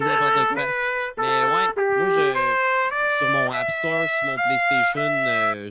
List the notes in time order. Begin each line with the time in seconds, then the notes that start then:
0.00 A4
0.55 B4
1.17 A4
1.76 G4
2.34 C5
2.90 D5
3.52 E5
4.36 F5
4.96 E5